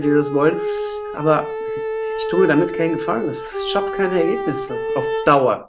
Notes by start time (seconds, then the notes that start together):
0.00 G#4
1.17 A4
3.52 G4
4.68 A4